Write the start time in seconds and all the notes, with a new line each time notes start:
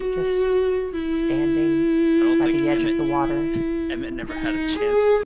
0.00 F#4
0.93 E4
4.29 D#4
4.76 G#4